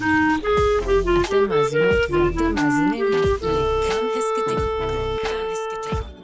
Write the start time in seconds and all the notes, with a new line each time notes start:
0.00 D#4
0.41 G#4
0.85 G4
1.04 F4
1.28 G4
1.48 A4
1.71 A#4
2.09 F4
2.33 E4
2.53 D4
2.97 G4
3.40 A4